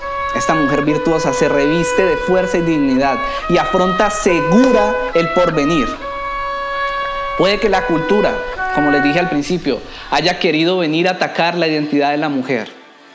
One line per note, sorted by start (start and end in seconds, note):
0.00 0.86 C#5
0.86 3.00 B4
3.00 3.41 C#5
3.41 4.27 D#5
4.27 5.12 B4
5.12 5.52 E5
5.52 5.95 D#5
6.00 7.71 C#5
7.71 8.56 B4
8.56 9.42 F#4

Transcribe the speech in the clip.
Esta mujer virtuosa se reviste de fuerza y dignidad y afronta segura el porvenir. Puede que la cultura, como les dije al principio, haya querido venir a atacar la identidad de la mujer,